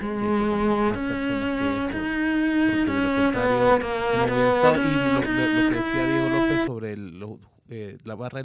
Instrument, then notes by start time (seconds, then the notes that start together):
cello
0.00 G#3
0.94 C#4
1.92 D#4
2.87 C#4
3.33 B3
3.81 A#3
4.28 B3
4.74 C#4
5.25 D#4
5.74 E4